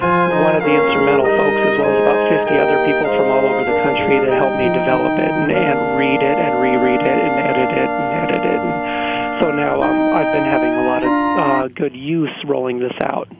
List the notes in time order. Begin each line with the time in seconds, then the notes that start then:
0.00 F3 F4 C5 G#5
0.31 D#4
0.59 A#3 C#4 A#4 F5
0.93 G#3
1.21 G3 D#4 D#5
1.81 G#3 C5 G#5
2.45 A#3 G4 G5
3.05 G#3 C5 F5
3.65 A#3 D4 A#4
3.98 G#3
4.27 G3 D#4 G5
4.62 F3
4.89 D#3
5.48 A#3 D4 F5
9.79 D#4 G5
10.72 G#5
11.01 D4 F4 A#5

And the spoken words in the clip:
one of the instrumental folks, as well as about 50 other people from all over the country that helped me develop it and, and read it and reread it and edit it and edit it. And so now um, I've been having a lot of uh, good use rolling this out